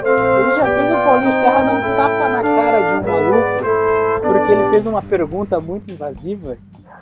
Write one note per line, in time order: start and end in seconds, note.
0.00 0.60 A3
0.00 0.63 C4
0.00 0.61 C5
0.00 0.64 F5
0.63 1.21 B3
0.63 0.92 G4
0.63 1.23 D5
0.63 2.42 G5
0.92 1.22 F4
1.21 1.81 C4
1.21 1.81 D#4
1.21 1.67 C5
1.67 1.82 A#4
1.81 2.41 C#4
1.81 2.41 E4
1.81 3.02 A4
2.41 3.01 D4
2.41 3.02 D4
2.41 3.02 F5
3.03 3.63 G#3
3.03 3.64 B3
3.03 3.62 B4
3.03 3.31 E5
3.31 3.62 D5
3.62 4.22 A3
3.62 4.21 E4
3.62 4.51 A4
3.62 4.22 C5
4.21 4.83 B3
4.21 4.81 D4
4.21 4.82 D5
4.51 4.81 G4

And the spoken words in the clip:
ele já fez o Paulinho Serra dar um tapa na cara de um maluco porque ele fez uma pergunta muito invasiva.